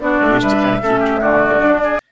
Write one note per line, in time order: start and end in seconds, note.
0.00 0.20 B3
0.00 0.80 D4
0.00 0.41 F#4
0.00 0.40 D5
0.20 0.40 A3
0.41 0.81 G3
0.41 0.81 B4
0.41 1.21 E5
0.81 1.21 A3
0.81 1.20 C#4
0.81 1.00 A4
1.00 1.20 G4
1.20 1.61 D3
1.20 1.58 A3
1.20 1.80 F#4
1.20 1.99 D5
1.58 1.98 D4
1.58 1.99 D4
1.83 1.99 G#4